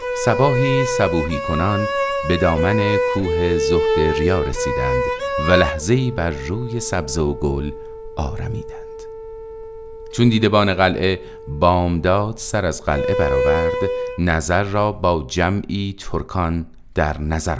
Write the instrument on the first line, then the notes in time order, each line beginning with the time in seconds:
violin
0.00 B4
1.30 C#5
2.55 B4
3.23 A4
4.55 B4
5.19 C#5
5.79 A4
12.91 B4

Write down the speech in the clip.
سباهی سبوهی کنان به دامن کوه زهد ریا رسیدند و لحظه‌ای بر روی سبز و گل آرمیدند. چون دیدبان قلعه بامداد سر از قلعه برآورد نظر را با جمعی ترکان در نظر